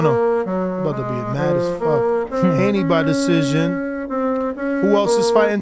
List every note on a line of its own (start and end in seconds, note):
0.00 0.45 A#3
0.45 0.90 F#3
0.90 1.36 G#3
1.36 1.79 F3
1.79 2.25 A#3
2.30 2.73 C4
2.73 4.08 C#4
4.08 4.54 C4
4.55 5.01 C#4
5.04 5.50 A#3